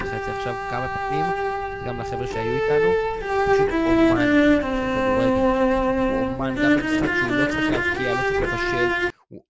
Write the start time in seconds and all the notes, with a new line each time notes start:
0.00 G4
2.32 A4
3.21 G4
3.70 E4
4.16 D4
4.61 C4
6.56 D4
6.80 D#4
7.06 F4
7.29 D4
7.50 D#4
7.76 F4
7.96 G4
8.44 F4